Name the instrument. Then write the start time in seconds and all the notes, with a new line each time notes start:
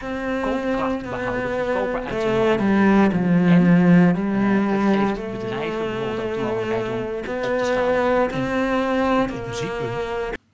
cello
0.01 C4
1.04 B3
2.10 A3
2.59 G3
3.12 F3
4.14 G3
5.16 A3
7.26 B3
8.30 C4
9.29 A#3